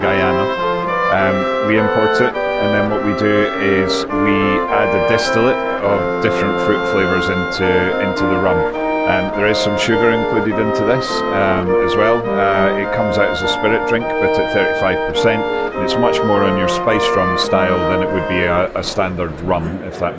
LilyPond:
<<
  \new Staff \with { instrumentName = "oboe" } { \time 4/4 \tempo 4 = 103 c''4. d''8 e''4 fis''4 | g''4 e''2 d''4 | g''2 f''2~ | f''2. g''4 |
f''2 dis''2 | d''4 dis''4 f''2 | g''2 f''4 dis''4~ | dis''4 d''4 dis''4 c''4 | }
  \new Staff \with { instrumentName = "horn" } { \time 4/4 g'4 a'8 b'8 c''2 | d''4 c''4 ais'4 a'4 | d''4 c''8 ais'8 a'2~ | a'4 ais'2. |
c''4 ais'8 gis'8 g'4 f'4~ | f'4 g'4 c''4 ais'4~ | ais'2~ ais'8 gis'8 g'4 | c''4 ais'2~ ais'8 gis'8 | }
  \new Staff \with { instrumentName = "trombone" } { \time 4/4 e'4 f'4 g'4 a'4 | g'2. f'4~ | f'4 e'4 c'2~ | c'4 d'8 dis'8 f'8 d'8 dis'4~ |
dis'4 d'4 dis'4 c'4 | ais4. dis'4. d'4 | dis'2 d'4 dis'4 | f'2 dis'2 | }
  \new Staff \with { instrumentName = "bassoon" } { \time 4/4 c'4 f4 c'4 b8 a8 | b4 c'4 cis'4 d'8 c'8 | ais4 c'4 f2~ | f4 ais8 c'8 d'8 ais8 dis'4 |
gis4 ais4 c'4 a4 | ais4 g4 gis4 ais4 | dis2 ais4 c'8 ais8 | a8 f8 ais8 gis8 g8 dis8 gis4 | }
>>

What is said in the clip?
Guyana. Um, we import it, and then what we do is we add a distillate of different fruit flavors into into the rum. Um, there is some sugar included into this um, as well. Uh, it comes out as a spirit drink, but at 35%, and it's much more on your spice rum style than it would be a, a standard rum, if that